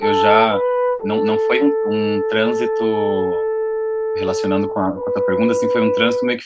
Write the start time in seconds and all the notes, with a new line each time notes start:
0.00 A4
0.50 B4
1.00 A4
4.95 B4